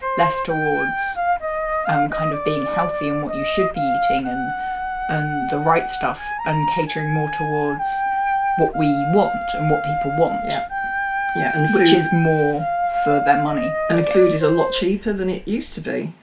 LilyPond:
\new Staff \with { instrumentName = "flute" } { \time 4/4 \tempo 4 = 129 c''4 g''4. f''8 dis''4 | f''8 dis''8 d''2 dis''4 | f''4 fis''2.~ | fis''4~ fis''16 gis''8 ais''4 gis''4~ gis''16~ |
gis''8. g''2 f''4~ f''16~ | f''2. g''4~ | g''2. f''4~ | f''4 dis''4 d''4 c''4 | }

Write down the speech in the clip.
less towards um, kind of being healthy and what you should be eating and and the right stuff and catering more towards what we want and what people want. Yeah, yeah, and food, Which is more for their money. And food is a lot cheaper than it used to be.